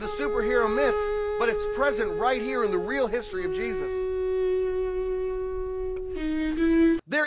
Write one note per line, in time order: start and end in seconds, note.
0.02 3.31 G#4
3.31 6.15 F#4
6.15 6.56 D#4
6.57 6.98 E4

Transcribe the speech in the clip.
the superhero myths, but it's present right here in the real history of Jesus. There